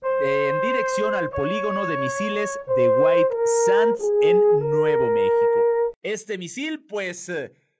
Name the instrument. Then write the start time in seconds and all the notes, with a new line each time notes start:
horn
0.02 C5
1.32 C#5
2.67 C5
3.30 A#4
3.99 G#4
4.60 A#4